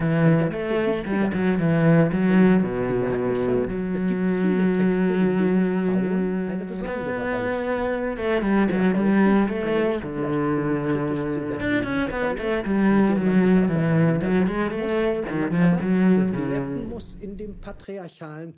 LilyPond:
\new Staff \with { instrumentName = "cello" } { \time 4/4 \tempo 4 = 114 e4 a4 g8 fis8 e4 | fis4 b,2 fis4~ | fis1~ | fis4 b2~ b8 a8 |
g8 fis8 g4 a4 d4~ | d2 d'8 cis'8 b8 a8 | g4 fis4 e4 fis8 gis8 | a4 dis8 f8 fis4 cis4 | }